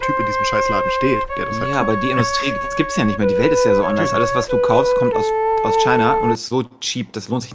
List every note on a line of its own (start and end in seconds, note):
0.00 1.27 C5
1.28 3.19 C#5
3.20 3.82 B4
3.82 4.45 C#5
4.48 5.12 B4
5.12 6.35 A4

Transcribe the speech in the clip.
Typ in diesem Scheißladen steht, der das halt Ja, aber die Industrie, das gibt's ja nicht mehr. Die Welt ist ja so anders. Alles, was du kaufst, kommt aus, aus China und ist so cheap, das lohnt sich